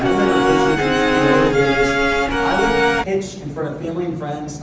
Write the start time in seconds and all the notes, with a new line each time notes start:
0.00 A#3 C#4 F#4 F#5
0.76 C4 D#4 G#4
1.51 C#4 F5
2.29 A#3 A#4 F#5